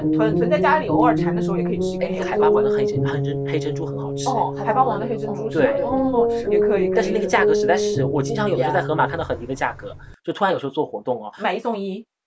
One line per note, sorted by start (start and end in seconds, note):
0.00 0.29 D#3
0.31 0.56 F3
0.56 0.86 F#3
0.89 1.16 D#3
1.16 1.75 F3
1.77 2.32 F#3
2.32 2.91 G#3
2.94 5.59 C#3
5.60 5.90 C#4
5.90 6.13 C4
6.13 6.43 A#3
6.45 6.75 G#3
6.76 7.35 F#3
7.35 7.94 G#3
7.95 9.13 C#3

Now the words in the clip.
囤囤在家里，偶尔馋的时候也可以吃一根。海霸王的黑珍黑珍黑珍珠很好吃。哦，海霸王的黑珍珠对，哦，也可以。但是那个价格实在是，我经常有的时候在盒马看到很低的价格，就突然有时候做活动哦，买一送一。